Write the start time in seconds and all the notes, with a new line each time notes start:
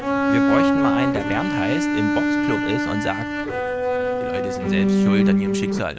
0.00 C#4
1.17 D4
3.48 B3
4.63 G3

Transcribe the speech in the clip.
Wir bräuchten mal einen, der Bernd heißt, im Boxclub ist und sagt, die Leute sind selbst schuld an ihrem Schicksal